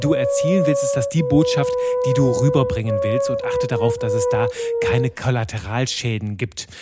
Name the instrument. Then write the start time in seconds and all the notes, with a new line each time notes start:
horn
0.00 C#5
1.16 B4
2.85 C#5
3.40 B4
3.70 A#4
3.97 B4
4.55 A#4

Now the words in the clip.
du erzielen willst? Ist das die Botschaft, die du rüberbringen willst? Und achte darauf, dass es da keine Kollateralschäden gibt.